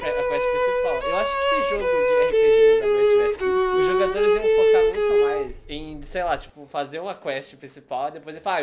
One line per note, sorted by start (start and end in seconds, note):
0.00 1.00 B4
1.00 1.79 C#5
1.80 2.31 B4
2.31 2.82 A4
2.82 3.34 G#4
3.40 4.15 F#4
4.15 4.41 G#4
4.41 4.93 A4
4.94 5.46 G#4